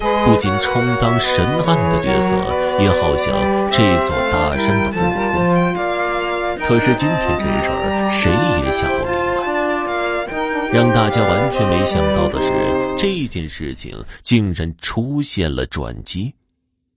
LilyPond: <<
  \new Staff \with { instrumentName = "violin" } { \time 4/4 \tempo 4 = 146 dis''4 fis''4. e''8 dis''4 | cis''2 d''2~ | d''4 e''4 f''4 g''4 | a''4. g''8 f''2 |
g''4 a''4 ais''2 | a''4 g''4 a''2 | f''4 g''2 f''4 | dis''4 d''4 c''2 | }
  \new Staff \with { instrumentName = "saxophone" } { \time 4/4 b'4 cis''8 b'8 cis''4 b'4~ | b'4 ais'4 b'2~ | b'4 c''2 ais'4 | a'8 ais'8 c''4 d''2 |
ais'4 dis''2 d''4~ | d''4. c''4. d''4~ | d''4 ais'4 c''4 d''4 | c''4 b'4 g'2 | }
  \new Staff \with { instrumentName = "saxophone" } { \time 4/4 gis'4 fis'2. | gis'4 fis'2. | g'2 c'8 d'8 e'4 | f'1 |
dis'4. f'8 g'2 | f'4 g'4 f'2~ | f'4 dis'8 d'8 g'2~ | g'4. f'8 dis'2 | }
  \new Staff \with { instrumentName = "cello" } { \time 4/4 gis4 ais2 b4 | e4 fis4 b2 | g4 c'4 a4 g4 | f8 g8 f4 ais2 |
dis'8 d'8 c'4 g8 c'8 g4 | d'4 e'4 f'4 d'4 | ais4 dis'2 b4 | c'4 g4 c2 | }
>>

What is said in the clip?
不仅充当神案的角色，也好像这座大山的父母官。可是今天这事儿，谁也想不明白。让大家完全没想到的是，这件事情竟然出现了转机。